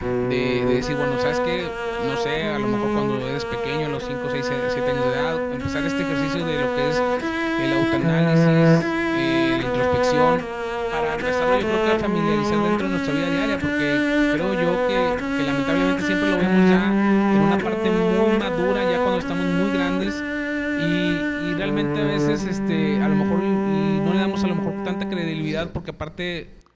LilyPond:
\new Staff \with { instrumentName = "cello" } { \time 4/4 \tempo 4 = 75 b,4 b4 ais4 gis4 | ais4 b2 cis'4 | b4 e'4 e4 e'4 | b4 ais4 b8 a8 gis4 |
cis'4 d'4 b4 cis'4 | d'8 fis8 g4 a4 b4 | cis'4 d'2 d4 | g1 | }